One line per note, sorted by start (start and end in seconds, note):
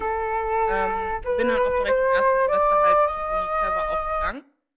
0.00 1.21 A4
1.24 1.86 B4
1.86 2.47 C5
2.47 3.06 D5
3.06 4.30 D#5